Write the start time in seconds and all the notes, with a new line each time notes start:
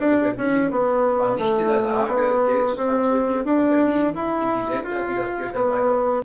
0.00 D4
0.37 C#4
0.70 B3
1.38 A3
2.07 B3
2.76 C4
3.45 D4
4.14 E4
4.83 F4
5.54 B3